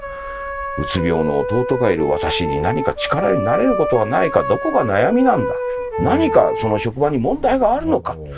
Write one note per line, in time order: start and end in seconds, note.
0.00 0.96 C#5
0.96 1.94 B4
1.96 2.94 A4
2.95 3.93 D5
3.93 4.91 C#5
4.93 5.91 B4
5.91 6.89 A4